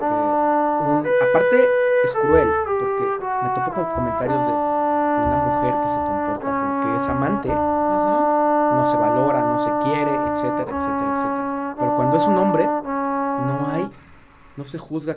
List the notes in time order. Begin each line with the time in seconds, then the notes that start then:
0.00 D4
1.04 B4
2.14 A4
2.66 G4
3.19 F#4
3.71 E4
4.26 D4
6.41 C#4
7.45 D4
10.69 C#4
11.76 D4
12.83 C#4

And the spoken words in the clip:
que un, aparte es cruel, porque me topo con comentarios de, una mujer que se comporta como que es amante, no se valora, no se quiere, etcétera, etcétera, etcétera. Pero cuando es un hombre, no hay, no se juzga